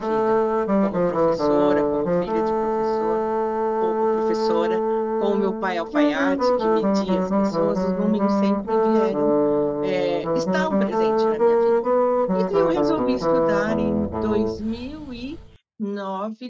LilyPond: \new Staff \with { instrumentName = "bassoon" } { \time 4/4 \tempo 4 = 132 a4. g8 f8 e8 d4~ | d8 f8 a2.~ | a1~ | a4 d'8 cis'8 b8 a8 g8 fis8 |
g8 e8 fis4 g4 a4 | d2~ d8 e8 fis8 g8 | a4 ais4 b4 fis8 e8 | d8 b,8 e4 e,4 a,4 | }